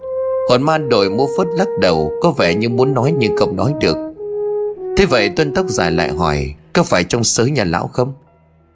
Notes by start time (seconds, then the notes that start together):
0.00 C5
0.60 A#4
2.34 G#4
2.68 G4
2.96 G#4
3.53 D#4
4.16 G#4
4.76 F#4
5.05 F4
5.34 F#4